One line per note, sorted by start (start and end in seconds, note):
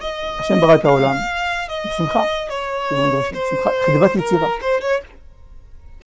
0.00 0.83 D#5
0.84 1.68 F5
1.68 2.49 D#5
2.49 3.32 C#5
3.33 4.17 C5
4.17 4.59 A#4
4.61 4.81 C5
4.81 5.02 C#5